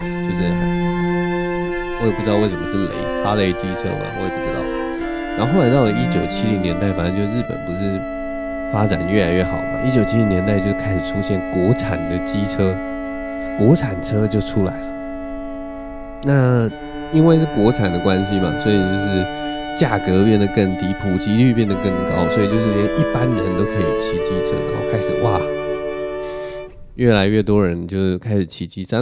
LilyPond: <<
  \new Staff \with { instrumentName = "violin" } { \time 4/4 \tempo 4 = 72 a''1 | g''2 f''2 | e''1~ | e''1~ |
e''1 | fis''1~ | fis''2 e''4 d''4 | cis''4 d''2. | }
  \new Staff \with { instrumentName = "violin" } { \time 4/4 c''2. d''4~ | d''4 c''8 ais'8 a'2~ | a'1~ | a'1~ |
a'1~ | a'1~ | a'2 b'2 | a'1 | }
  \new Staff \with { instrumentName = "viola" } { \time 4/4 f'1~ | f'4 e'2 d'4~ | d'4 cis'2.~ | cis'1~ |
cis'1 | d'1~ | d'2 b4 e'4~ | e'4 fis'2. | }
  \new Staff \with { instrumentName = "cello" } { \time 4/4 f2 f'8 e'8 d'8 c'8 | ais4 c'4 d'4 f8 g8 | a1~ | a1~ |
a1 | d1 | d'2 gis2 | a4 d2. | }
>>